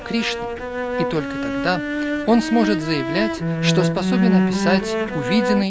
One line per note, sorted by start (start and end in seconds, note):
0.00 0.56 A#3
0.59 1.15 B3
1.16 1.71 C#4
1.71 2.27 D4
2.30 2.81 D#4
2.81 3.37 E4
3.39 3.95 E3
3.97 4.53 F#3
4.53 4.80 G3
4.80 5.08 A3
5.09 5.63 B3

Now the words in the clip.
Кришны, и только тогда он сможет заявлять, что способен описать увиденный